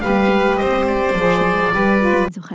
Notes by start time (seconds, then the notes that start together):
0.00 G3 G4 B4 F5
0.56 C4 C5 D#5
0.87 D5
1.14 F3 G#4
1.71 G3 G4 B4
2.00 F4